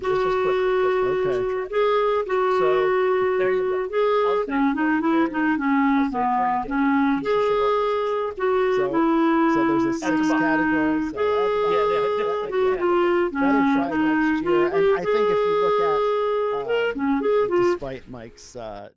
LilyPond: \new Staff \with { instrumentName = "clarinet" } { \time 4/4 \tempo 4 = 108 fis'2. gis'4 | fis'2. gis'4 | cis'8 dis'8 e'8 dis'8 cis'4 b4 | cis'4 gis'2 fis'4 |
e'2 dis'2 | gis'2~ gis'8 fis'8 f'4 | cis'4 dis'4 f'8 g'8 gis'4~ | gis'2 ais'8 cis'8 gis'8 f'8 | }